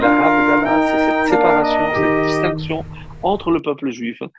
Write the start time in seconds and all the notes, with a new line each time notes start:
0.00 D4 F4 A#4 F5
0.65 D#4 G5
1.27 A#3 D4 F5
1.62 D#5
1.93 D#3 G4